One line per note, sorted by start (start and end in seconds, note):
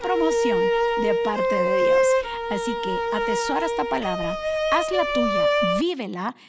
0.00 1.34 A#4
1.34 2.23 C5
2.23 4.02 A#4
4.03 4.92 D#5
4.92 5.81 D5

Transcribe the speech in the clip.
promoción de parte de Dios. Así que atesora esta palabra, hazla tuya, vívela,